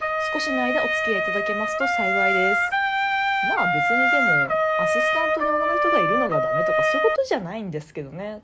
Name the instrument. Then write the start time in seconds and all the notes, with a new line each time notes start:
trumpet
0.00 D#5
1.80 F5
2.71 G5
3.57 F5
4.49 D#5
5.39 D5
6.30 D#5